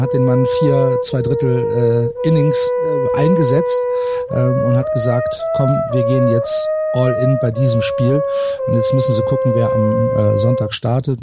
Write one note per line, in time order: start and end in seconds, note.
0.00 1.07 B4
1.08 2.15 A#4
2.15 4.28 B4
4.28 4.82 C#5
4.82 5.35 D#5
5.38 5.90 E5
5.90 6.43 C#5
6.43 7.50 D#5
7.52 8.58 C#5
8.58 10.72 C5